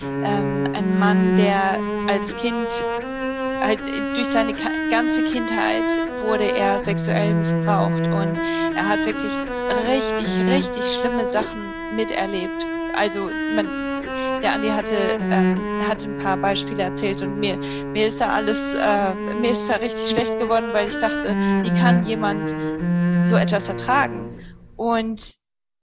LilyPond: \new Staff \with { instrumentName = "cello" } { \time 4/4 \tempo 4 = 79 cis4 fis4 gis4 ais4 | c'4 cis'4 dis'4 e'4 | b4 e2 e'8 dis'8 | cis'8 b8 a8 fis8 b4 e'4~ |
e'4. dis'8 cis'8 c'8 cis'8 a8 | fis8 gis8 cis2. | cis'4 gis4 a4 ais8 d'8 | g8 f8 dis4 f4 ais,4 | }